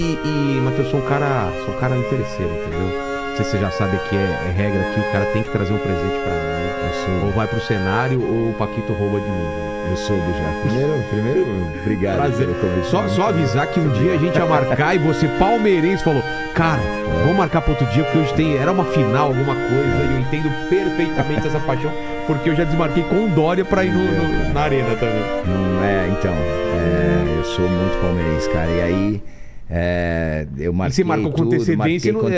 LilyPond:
<<
  \new Staff \with { instrumentName = "violin" } { \time 4/4 \tempo 4 = 66 dis''2. f''4 | g''4 gis''4 f''2 | g''4 gis''2.~ | gis''2~ gis''16 f''4 dis''8.~ |
dis''16 f''4 g''4 gis''8 g''8 f''8.~ | f''16 dis''4 f''4 g''4.~ g''16 | f''2 g''4 f''4 | dis''2 d''4 c''8 d''16 dis''16 | }
  \new Staff \with { instrumentName = "violin" } { \time 4/4 ais'4 c''2 cis''4~ | cis''4 c''4 cis''2~ | cis''4 c''2.~ | c''4~ c''16 cis''2 c''8.~ |
c''16 ais'2 c''4 d''8.~ | d''16 c''4 ais'2~ ais'8.~ | ais'2. c''8 d''8 | g'4 c''8 a'8 ais'2 | }
  \new Staff \with { instrumentName = "viola" } { \time 4/4 g'2 gis'2 | ais'4 dis'8 gis'2~ gis'8 | ais'4 dis'2.~ | dis'4~ dis'16 f'4 g'4.~ g'16~ |
g'16 f'4 dis'2 ais'8 gis'16~ | gis'16 g'4 f'4 dis'4.~ dis'16 | d'2 dis'4. d'8 | dis'4 f'2 g'8 dis'8 | }
  \new Staff \with { instrumentName = "cello" } { \time 4/4 dis'4 c'4 gis4 cis'4 | ais4 gis4 cis'4 c'4 | ais4 gis2.~ | gis4~ gis16 cis'8 c'8 ais4 c'8.~ |
c'16 d'4 dis'4 gis4 ais8.~ | ais16 c'4 d'4 dis'4 dis8. | ais2 dis'4 a8 b8 | c'8 ais8 a8 f8 ais8 c'8 dis'8 c'8 | }
>>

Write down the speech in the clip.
e, e Matheus, sou um cara, sou um cara interesseiro, entendeu? Não sei se você já sabe que é, é regra aqui, o cara tem que trazer um presente pra mim. Eu soube. Ou vai pro cenário ou o Paquito rouba de mim. Eu soube já. Primeiro, primeiro obrigado Prazer. pelo convite. Só, só avisar que um muito dia a obrigado. gente ia marcar e você, palmeirense, falou: Cara, vamos marcar para outro dia, porque hoje tem. Era uma final, alguma coisa, e eu entendo perfeitamente essa paixão, porque eu já desmarquei com o Dória pra ir no, no- na arena também. Não é, então, é, eu sou muito palmeirense, cara. E aí é, eu marquei você marcou com tudo, antecedência marquei e com é.